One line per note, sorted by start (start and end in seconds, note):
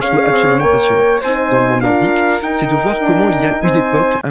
0.00 0.30 C#4
0.00 0.61 G#4
0.00 1.21 C#5
0.00 0.59 F5
0.30 0.60 C4
0.59 1.22 A#3
0.59 1.21 A#4
0.59 1.19 G5
1.21 1.80 C4
1.21 1.83 D#4
1.21 1.81 C5
1.21 1.80 G#5
1.80 2.40 D4
1.80 2.40 F4
1.80 3.62 A#4
1.80 2.40 F5
2.40 4.20 D#4
2.40 3.00 D#4
2.40 3.61 G5
3.00 3.60 D4
3.61 4.21 C4
3.61 4.21 C5
3.61 4.21 G#5